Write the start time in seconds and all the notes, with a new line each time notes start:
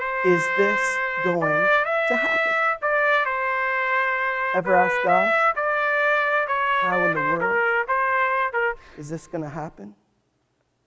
0.00 C5
1.41 D5
1.85 E5
2.81 D5
3.25 C5
4.64 B4
5.07 E5
5.55 D5
6.47 C#5
6.91 D5
7.16 C5
7.40 A#4
7.88 C5
8.53 A#4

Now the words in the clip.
is this going to happen? Ever ask God, how in the world? Is this going to happen?